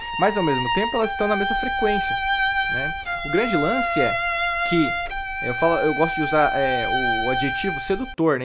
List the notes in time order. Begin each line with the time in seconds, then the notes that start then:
0.00 A#5
1.03 G5
3.05 F5
5.10 G5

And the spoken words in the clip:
Mas ao mesmo tempo, elas estão na mesma frequência. Né? O grande lance é que eu, falo, eu gosto de usar é, o adjetivo sedutor, né?